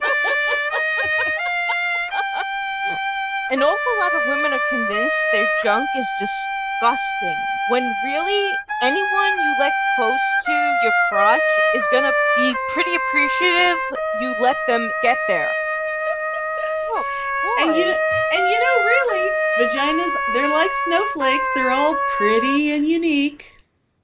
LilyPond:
\new Staff \with { instrumentName = "trumpet" } { \time 4/4 \tempo 4 = 85 d''4 dis''4 f''4 g''4~ | g''4 d''2 dis''4 | g''1~ | g''16 gis''4 g''4. f''4 dis''16~ |
dis''8. d''4 c''2 dis''16~ | dis''1 | cis''4 dis''4 f''4 dis''4 | cis''2 c''4 cis''4 | }